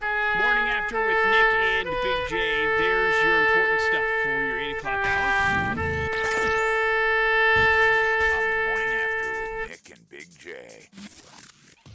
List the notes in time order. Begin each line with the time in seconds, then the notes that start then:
0.01 G#4
0.93 A4
1.84 B4
2.30 A4
4.83 G4
5.75 A4